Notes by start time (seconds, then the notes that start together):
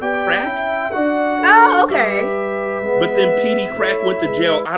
0.00 B3 G4 D5 G5
0.43 C#4 E4
0.49 E5
0.91 D4 F#4 D5 F#5
1.39 A4
1.88 G3 G4 B4 E5
2.80 G#3 B3
3.75 A3 E4 C#5
4.21 G#3 B4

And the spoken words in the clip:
Crakk. Oh, okay. But then Peedi Crakk went to jail. I